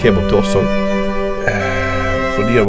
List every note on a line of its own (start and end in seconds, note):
0.00 1.57 G3
0.00 2.65 G4
0.00 1.59 B4
0.00 1.59 D5
1.57 2.64 C4
1.57 2.65 C5
1.57 2.65 E5